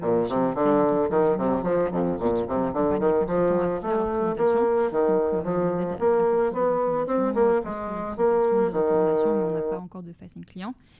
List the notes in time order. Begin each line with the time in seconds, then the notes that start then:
0.02 A#2
0.29 C3
0.55 D3
1.10 D#3
1.37 C3
1.63 F3
1.91 F2
2.19 A#2
2.47 C3
2.73 D3
2.99 D#3
3.27 F3
3.81 A3
4.37 A#3
4.91 D#3
5.43 F3
5.99 A#3
6.52 B3
7.06 C4
7.34 A#3
7.63 G#3
8.16 A#3
8.72 D#3